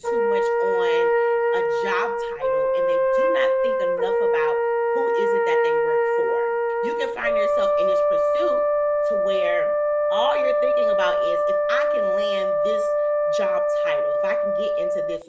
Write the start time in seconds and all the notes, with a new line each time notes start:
0.03 A#4
2.40 C5
3.98 A#4
7.22 D5